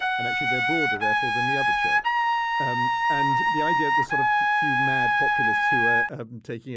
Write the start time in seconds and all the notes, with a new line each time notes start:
0.00 F#5
0.99 G#5
2.03 A#5
4.08 G#5